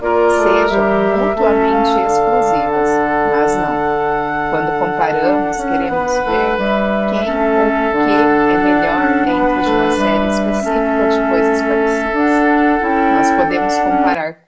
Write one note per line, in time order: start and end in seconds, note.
0.00 0.34 A#3
0.00 0.68 F4
0.00 1.36 A#4
0.00 0.67 D5
0.36 0.69 A3
0.67 1.34 G3
0.67 1.37 G4
0.67 1.68 E5
1.34 2.01 A3
1.34 2.04 C#4
1.34 5.91 A4
1.70 2.70 F5
2.04 5.20 D3
2.04 7.25 D4
2.70 6.58 F#5
5.20 5.54 D4
5.57 5.88 C#4
5.88 6.22 B3
5.88 7.25 B4
6.25 6.57 A3
6.57 7.25 G3
6.57 7.94 E5
7.25 7.91 A3
7.25 7.92 C#4
7.25 9.27 A4
7.91 8.58 D3
7.91 10.61 D4
7.91 9.96 F#5
8.60 8.94 D4
8.95 9.26 C#4
9.26 9.60 B3
9.26 10.62 B4
9.64 9.97 A3
9.97 10.64 G3
9.97 12.16 E5
10.61 12.12 A3
10.61 12.12 C#4
10.61 14.14 A4
12.12 12.79 D4
12.12 12.83 F#5
12.79 13.46 C#4
12.79 13.47 E4
12.79 13.51 G5
13.46 14.14 D4
13.46 13.85 D4
13.46 14.14 F#5
13.86 14.14 C#4